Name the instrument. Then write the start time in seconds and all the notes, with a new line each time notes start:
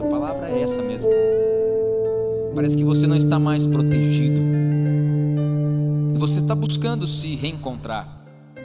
tuba
0.00 D4
0.25 C#4
0.48 B3
1.01 A3
2.52 D3